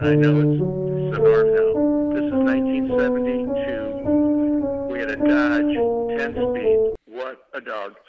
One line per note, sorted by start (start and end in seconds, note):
0.01 0.58 D3
0.58 1.16 F#3
1.17 1.74 A3
1.74 2.31 D4
2.31 2.88 C4
2.89 3.46 B3
3.46 4.04 C#4
4.05 4.60 D4
4.60 5.18 C#4
5.19 5.75 D4
5.75 6.33 A#3
6.36 6.62 B3
6.62 6.91 A3